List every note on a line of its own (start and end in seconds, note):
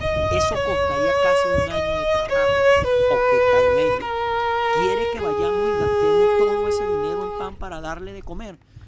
0.00 0.55 D#5
0.55 1.70 C#5
1.70 2.28 D#5
2.29 2.84 C#5
2.84 3.99 B4
4.01 5.16 A#4
5.18 7.49 G#4